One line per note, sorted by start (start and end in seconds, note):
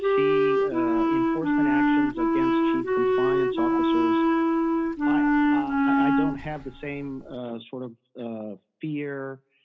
0.00 0.71 G4
0.71 1.41 E4
1.41 2.11 D4
2.14 2.83 E4
2.83 3.53 F#4
3.53 4.94 E4
4.96 5.65 D4
5.65 6.35 C#4